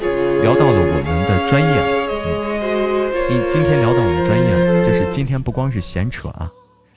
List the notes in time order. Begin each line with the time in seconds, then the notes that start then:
0.00 C#3 F4 G#4 C#5
1.02 C#4 G#4 C#5 F5
2.07 G#3 D#5
2.60 F#4 C5
3.12 A#3 F4 C#5
3.64 A#4
4.16 F3 C5
4.66 A4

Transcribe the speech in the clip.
聊到了我们的专业了，嗯，今今天聊到我们专业了，就是今天不光是闲扯啊。